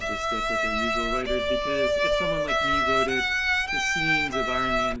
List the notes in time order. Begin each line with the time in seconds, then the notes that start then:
0.00 E5
1.25 D5
2.47 E5
3.08 F#5
3.67 G5
4.32 E5